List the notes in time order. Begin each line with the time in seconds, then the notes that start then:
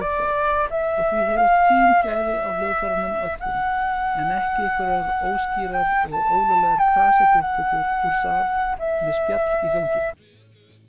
0.00 D5
0.70 E5
1.36 F5
2.02 E5
3.39 F#5
5.72 G5
6.11 A5
6.78 G5
7.41 F#5
8.78 E5